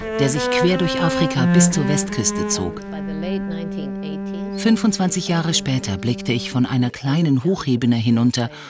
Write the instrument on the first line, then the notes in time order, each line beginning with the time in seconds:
cello
0.00 A3
0.34 B3
0.70 C4
1.36 F3
1.72 G3
2.08 G#3
2.77 G3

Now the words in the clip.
der sich quer durch Afrika bis zur Westküste zog. 25 Jahre später blickte ich von einer kleinen Hochebene hinunter